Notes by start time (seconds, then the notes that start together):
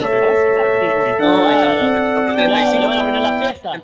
0.00 A3 A4 C#5 E5
1.18 D4 D5 F#5
1.80 C4
2.34 B3 D4 G5
2.96 E4